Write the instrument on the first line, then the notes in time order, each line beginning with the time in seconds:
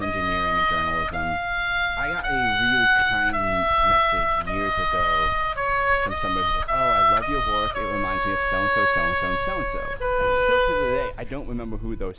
oboe
0.00 D#5
1.12 F5
2.23 F#5
3.32 E5
4.46 D#5
5.56 C#5
6.09 D#5
6.67 E5
7.20 D#5
7.74 C#5
10.00 B4